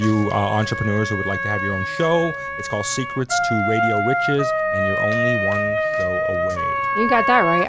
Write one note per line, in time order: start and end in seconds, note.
0.00 3.24 C#5
3.29 4.38 F5
4.38 6.56 D#5
6.56 7.64 C#5